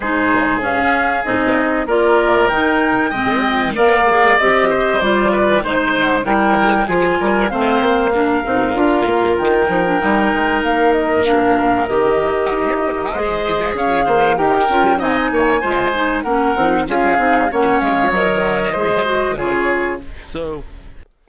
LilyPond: <<
  \new Staff \with { instrumentName = "flute" } { \time 4/4 \tempo 4 = 96 c''4 f''4 dis''4 d''4 | g''2 f''4 dis''4 | d''4 c''4 g''4 gis''4 | f''2. g''4~ |
g''4 f''8 dis''8 f''4 dis''4~ | dis''2 f''4 g''4 | gis''2 fis''4 f''4 | fis''8 f''8 dis''2 cis''4 | }
  \new Staff \with { instrumentName = "oboe" } { \time 4/4 gis'2. ais'4~ | ais'4 dis''4 d''4. c''8~ | c''8 b'8 c''4 ais'4 gis'8 ais'8 | c''4 ais'2.~ |
ais'1~ | ais'4 c''4 cis''8 c''8 ais'4 | dis''8 cis''8 c''4 ais'4 gis'4 | cis''2 c''4 gis'4 | }
  \new Staff \with { instrumentName = "clarinet" } { \time 4/4 dis'4 cis'4 dis'4 f'4 | dis'4 c'4 ais'8 gis'8 g'4 | f'4 dis'4 e'4 f'4 | c'4 d'8 dis'8 f'4. dis'16 d'16 |
dis'2 d'4 g'4~ | g'4 gis'2 g'8 f'8 | dis'4 f'8 dis'8 cis'8 dis'8 f'8 dis'8 | cis'4 ais'4 gis'8 fis'8 f'4 | }
  \new Staff \with { instrumentName = "bassoon" } { \time 4/4 gis4 cis'4 c'4 ais4 | dis4 gis4 ais4 c'4 | g4 gis4 g4 f8 g8 | a8 ais4 c'8 d'8 ais8 dis8 f8 |
g8 gis8 ais2 dis4 | dis'4 gis4 cis'8 ais8 dis'8 cis'8 | c'8 ais8 gis4 ais8 c'8 cis'8 c'8 | ais8 gis8 fis4 gis4 cis4 | }
>>